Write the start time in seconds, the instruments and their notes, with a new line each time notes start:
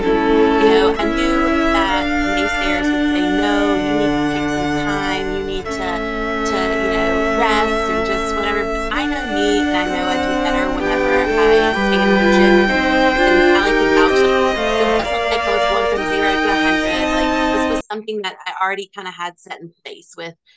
0.00 viola C#4, violin E4 A4
0.06 cello A3
0.95 cello C#4, viola E4, violin A4 E5
1.87 viola D4, cello D4, violin F5
2.83 violin F#5
3.76 cello D3
5.64 cello A3, viola C#4, violin E5
8.92 cello D4, viola D4, violin F#5
9.88 cello C4
10.79 cello B3, violin G4 G5
11.25 cello A3, violin A4
11.73 cello G3, viola G4, violin B4
12.21 viola F4
12.67 cello C4, viola D#4, violin C5
13.16 cello D4, viola F4
13.62 cello D#4, viola G4, violin A#4
14.08 cello C4, violin D#5
14.53 cello A3, viola C5, violin F5
15.02 cello A#3, viola A#4, violin D5
15.95 cello D#4, violin D#5 G5
16.90 cello C4, viola D#4, violin A5